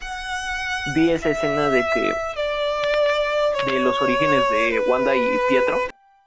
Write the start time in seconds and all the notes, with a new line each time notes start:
0.01 F#5
1.21 E5
2.36 D5
3.53 C#5
4.71 B4